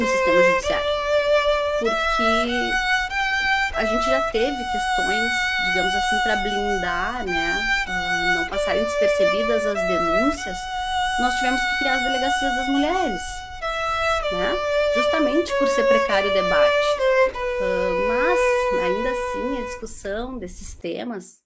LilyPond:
\new Staff \with { instrumentName = "violin" } { \time 4/4 \tempo 4 = 97 c''4 d''2 e''4 | fis''4 g''4 e''4 fis''4~ | fis''2.~ fis''8. g''16~ | g''8. fis''4 d''2 e''16~ |
e''8. fis''2.~ fis''16~ | fis''2 e''4 d''4~ | d''4 cis''4 d''4. c''8 | b'1 | }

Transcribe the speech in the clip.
no sistema judiciário, porque a gente já teve questões, digamos assim, para blindar, né, uh, não passarem despercebidas as denúncias, nós tivemos que criar as delegacias das mulheres, né? Justamente por ser precário o debate. Uh, mas, ainda assim, a discussão desses temas